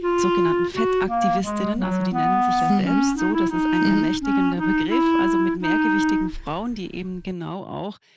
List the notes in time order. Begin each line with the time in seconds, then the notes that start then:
0.00 F4
0.74 F#4
1.06 A#3
1.41 G#3
1.77 F#3
2.12 B3
2.82 C#4
3.16 D#4
3.33 E4
3.49 D#4
4.20 C#4
4.56 D#4
4.87 E4
5.60 D#4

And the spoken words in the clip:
sogenannten Fettaktivistinnen, also die nennen sich ja mhm. selbst so, das ist ein mhm. ermächtigender Begriff, also mit mehrgewichtigen Frauen, die eben genau auch